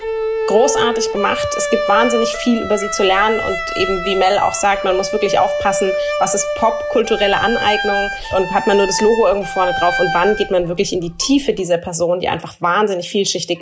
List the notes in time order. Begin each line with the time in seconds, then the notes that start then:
0.00 A4
1.15 D5
2.33 E5
4.71 D5
7.03 G5
8.23 A5
9.41 G5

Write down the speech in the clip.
großartig gemacht. Es gibt wahnsinnig viel über sie zu lernen und eben wie Mel auch sagt, man muss wirklich aufpassen, was ist popkulturelle Aneignung und hat man nur das Logo irgendwo vorne drauf und wann geht man wirklich in die Tiefe dieser Person, die einfach wahnsinnig vielschichtig